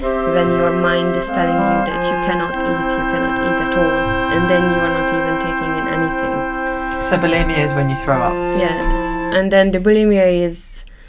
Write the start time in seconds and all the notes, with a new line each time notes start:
0.00 C4 G4 C5 E5
1.25 G#3 C4 F5
1.55 G3
1.86 F3 F4 G#5
2.50 C4 E4 G5
8.10 F3 F4 A5
8.75 E4